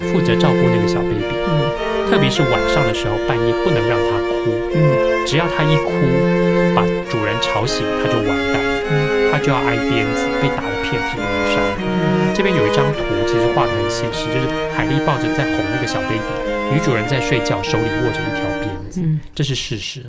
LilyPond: <<
  \new Staff \with { instrumentName = "violin" } { \time 4/4 \tempo 4 = 102 c''2 d''4 dis''4 | f''4 d''2. | c''4 cis''4 c''2 | cis''4 dis''4 f''4 fis''4 |
f''2 fis''4 f''4 | dis''2 d''2 | dis''4 g''2. | f''2 g''2 | }
  \new Staff \with { instrumentName = "violin" } { \time 4/4 a'2 ais'2 | c''4 ais'2. | c''4 ais'4 a'2 | ais'4 gis'2.~ |
gis'2 ais'4 b'4 | ais'4 b'4 ais'2~ | ais'2. c''4~ | c''4 ais'2. | }
  \new Staff \with { instrumentName = "viola" } { \time 4/4 f'2. g'4 | f'1~ | f'1~ | f'4 dis'4 cis'4 gis4 |
cis'2. d'4 | dis'4 gis'4 f'2 | dis'1~ | dis'4 d'4 dis'4 d'4 | }
  \new Staff \with { instrumentName = "cello" } { \time 4/4 f2 ais4 a8 g8 | a4 ais2. | a4 ais4 f2 | ais4 c'4 cis'4 c'4 |
cis'4 b4 ais4 gis4 | fis4 gis4 ais4 ais,4 | dis2 dis'8 d'8 c'8 ais8 | gis4 ais4 dis2 | }
>>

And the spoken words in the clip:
负责照顾那个小 baby。嗯，特别是晚上的时候，半夜不能让他哭。嗯，只要他一哭。把主人吵醒，他就完蛋了。嗯，他就要挨鞭子，被打得遍体鳞伤。哈，这边有一张图，其实画的很写实，就是海莉抱着在哄那个小 baby，女主人在睡觉，手里握着一条鞭子。嗯，这是事实。